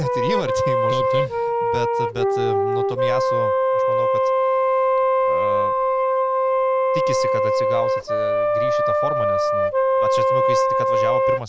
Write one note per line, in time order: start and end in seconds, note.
0.00 0.42 B4
0.45 1.27 C5
1.27 2.12 A#4
2.12 2.95 G4
2.95 8.02 C5
8.06 9.71 D5
9.71 11.40 C5